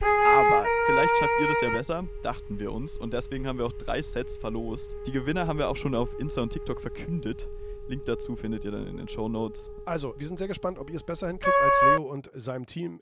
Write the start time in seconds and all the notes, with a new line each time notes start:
0.01 G#4
0.63 A#4
1.81 G#4
11.43 C#5